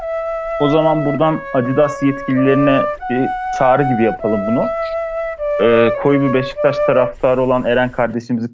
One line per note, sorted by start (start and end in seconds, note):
0.00 1.19 E5
1.20 2.36 C#5
2.36 2.95 D5
2.99 4.18 F#5
4.19 5.37 E5
5.38 5.94 D5
5.94 6.53 C#5
6.55 7.14 D5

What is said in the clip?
O zaman buradan Adidas yetkililerine bir çağrı gibi yapalım bunu. Ee, koyu bir Beşiktaş taraftarı olan Eren kardeşimizi